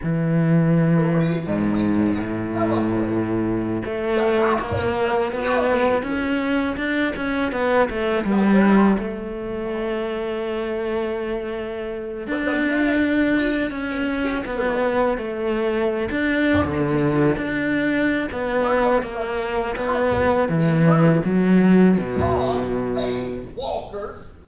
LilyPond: \new Staff \with { instrumentName = "cello" } { \time 4/4 \tempo 4 = 82 e2 gis,4 a,4~ | a,4~ a,16 a4 ais4 b8.~ | b16 cis'4 d'8 cis'8 b8 a8 g8.~ | g16 a2.~ a8.~ |
a8. d'2 cis'4 b16~ | b8. a4~ a16 d'8. d4 d'16~ | d'4 b4 ais4 b4 | e4 fis4 b,2 | }